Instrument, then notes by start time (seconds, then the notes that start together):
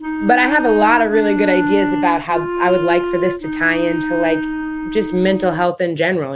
clarinet
0.00 D#4
1.09 D4
2.30 F4
3.39 D#4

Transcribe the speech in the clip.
but I have a lot of really good ideas about how I would like for this to tie into like just mental health in general.